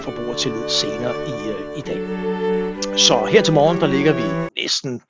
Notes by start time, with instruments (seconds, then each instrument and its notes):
0.00 cello D3, viola A3, violin F#4 D5
1.84 cello F#3, viola D4, violin A4
2.73 cello G3, violin G4 B4
3.62 cello F#3, viola E4, violin C#5
4.09 cello E3